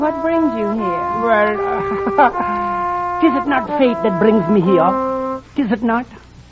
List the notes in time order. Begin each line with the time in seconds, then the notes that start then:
0.00 E4
0.77 F4
1.54 G4
2.32 F4
3.46 E4
3.66 D4
3.83 E4
4.65 C4